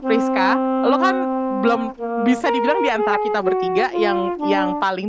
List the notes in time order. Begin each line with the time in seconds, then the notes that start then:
0.00 C4
1.95 A#3
2.44 A#4
2.93 G#4
3.38 F#4
3.88 F4
4.36 D4